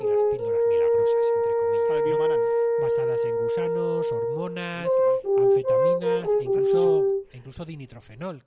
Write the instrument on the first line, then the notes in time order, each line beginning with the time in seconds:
horn
0.00 G#4
0.38 A#4
4.83 C5
5.24 G4
5.64 C5
6.02 A#4
6.24 G#4
6.45 G4